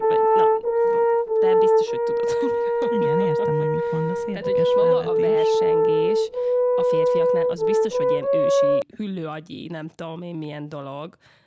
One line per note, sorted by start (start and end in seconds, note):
0.00 0.62 A4
0.63 1.26 A#4
1.27 1.87 A4
1.87 4.39 A#4
4.41 5.03 B4
5.03 6.29 A4
6.33 7.58 B4
7.58 7.89 A4
7.91 8.20 B4
8.20 8.82 C#5